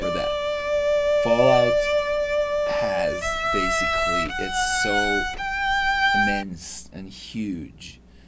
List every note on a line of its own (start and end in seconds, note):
0.00 3.21 D5
3.21 4.28 E5
4.29 5.36 F#5
5.38 6.43 G5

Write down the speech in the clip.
for that. Fallout has basically it's so immense and huge